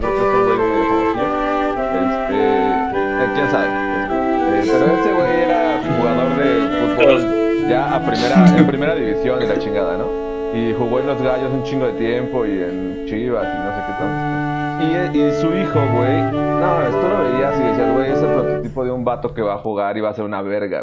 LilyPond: <<
  \new Staff \with { instrumentName = "flute" } { \time 4/4 \tempo 4 = 103 d''4 c''4 d''4 e''4 | fis''4 g''2 e''8 fis''16 g''16 | fis''2 e''2~ | e''4 fis''2 e''4~ |
e''1~ | e''2. fis''4~ | fis''2 e''2 | d''4 e''2 d''4 | }
  \new Staff \with { instrumentName = "flute" } { \time 4/4 b'4 a'4 g'2 | a'4 b'2 g'4 | c''4 b'8 a'8 gis'4 a'4~ | a'1~ |
a'1~ | a'1~ | a'2~ a'8 e'8 a'8 g'8 | fis'4 b'4 a'8 g'8 fis'4 | }
  \new Staff \with { instrumentName = "viola" } { \time 4/4 g'4 e'4 d'4 c'4~ | c'4 d'2 e'4~ | e'4 dis'4 b4 cis'8 d'8 | e'4. d'16 cis'16 d'4 cis'4~ |
cis'1~ | cis'2. d'4~ | d'2. cis'4 | d'2 cis'4 a4 | }
  \new Staff \with { instrumentName = "tuba" } { \time 4/4 g4 a4 b4 c'4 | a4 g2 c'8 b8 | a4 b4 e4 a8 b8 | cis'8 a8 d8 e8 fis8 d8 a4~ |
a1~ | a2. d'4 | d2 a4 a,4 | d4 g4 a4 d4 | }
>>